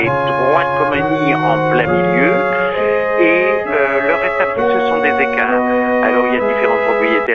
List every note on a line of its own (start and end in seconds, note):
0.00 0.94 C#3
0.00 0.94 F4
0.00 1.36 C#5
0.00 0.91 G#5
0.91 1.85 D#3
0.91 1.84 F#4
0.91 1.82 F#5
1.41 1.83 C5
1.82 2.31 F3
1.82 4.57 G#4
1.82 2.72 C#5
1.82 2.73 F5
2.31 2.76 F#3
2.72 3.64 G#3
2.72 3.63 C5
2.72 3.65 D#5
3.64 4.55 C#4
3.64 5.46 C#5
3.64 4.56 E5
4.57 5.47 A#3
4.57 6.38 F#4
4.57 5.48 F#5
5.46 6.38 B3
5.46 7.27 B4
5.46 6.38 D#5
6.38 7.27 G#3
6.38 7.27 G#4
6.38 7.27 E5